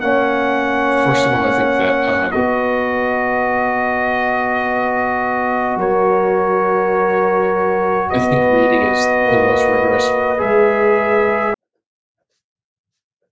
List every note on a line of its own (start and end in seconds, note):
0.00 2.31 A#3
0.00 2.32 C#4
0.00 2.33 C#5
0.00 2.31 F#5
2.31 5.76 B3
2.31 10.37 F#4
2.31 5.78 B4
2.31 5.77 D#5
5.76 8.07 F#3
5.76 8.09 A#4
5.76 8.09 C#5
8.09 9.25 B3
8.09 11.54 B4
8.09 10.40 D#5
9.25 10.40 A#3
10.37 11.54 G#3
10.37 11.53 G#4
10.37 11.54 E5